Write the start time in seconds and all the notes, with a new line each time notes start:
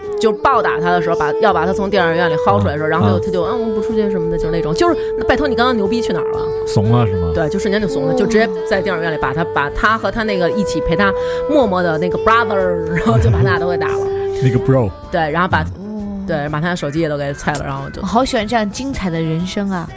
0.00 G#4
0.39 A4
1.89 B4
2.65 A4
10.25 B4
11.79 A4
13.28 G4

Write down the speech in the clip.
就暴打他的时候，把要把他从电影院里薅出来的时候，然后他就啊他就啊我不出去什么的，就是那种，就是拜托你刚刚牛逼去哪儿了？怂了是吗？对，就瞬间就怂了，就直接在电影院里把他把他和他那个一起陪他 默默的那个 brother，然后就把他俩都给打了，那个 bro， 对，然后把哦，对把他的手机也都给拆了，然后就好喜欢这样精彩的人生啊！